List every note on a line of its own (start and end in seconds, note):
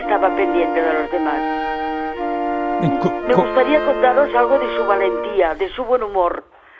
0.00 1.08 D4
0.00 1.08 F4
0.00 3.22 A#4
0.00 1.07 F5
1.08 2.12 D#4
1.08 2.15 D#4
1.08 2.16 G5
2.12 3.22 D4
2.12 5.34 F4
2.12 3.20 F5
3.20 4.29 A3
3.20 4.31 C5
3.20 4.27 D#5
4.31 5.38 A#3
4.31 5.38 A#4
4.31 5.38 D5